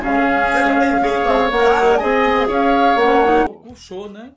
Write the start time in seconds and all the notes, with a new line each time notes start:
0.00 C#4 G#4 F5
1.00 G#4 C#5
1.26 C4
1.51 A#3 A#4 F#5
1.97 C4 G#4 D#5 G#5
2.47 C#4 C#5 F5
2.95 A#3 C#4 F#5
3.24 D#4